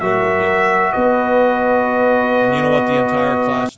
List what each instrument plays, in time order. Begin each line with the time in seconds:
0.00 tuba F#3, trombone F#4, horn A#4, trumpet E5
0.92 tuba B3, horn B4, trumpet D#5